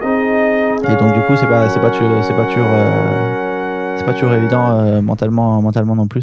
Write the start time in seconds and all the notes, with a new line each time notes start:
0.00 C4 D#4 G#4 D#5
0.80 C#4 F5
1.60 F#3 A#4 F#5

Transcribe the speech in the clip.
et donc du coup c'est pas c'est pas c'est pas toujours euh, c'est pas toujours évident mentalement mentalement non plus.